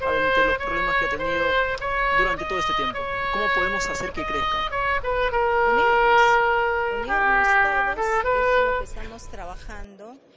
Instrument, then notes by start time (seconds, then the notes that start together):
oboe
0.00 C5
0.59 C#5
1.18 C5
1.80 C#5
2.37 D#5
2.93 C#5
4.16 D#5
4.70 C#5
5.03 B4
5.32 A#4
7.07 G4
7.96 A4
8.24 B4